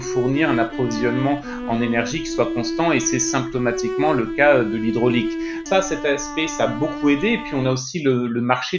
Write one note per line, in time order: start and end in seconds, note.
0.00 0.33 F#4
0.33 0.69 E4
0.71 1.41 D4
1.43 2.13 B3
2.14 3.53 E4
3.53 4.24 F#4
4.25 5.64 E4
5.64 7.76 D4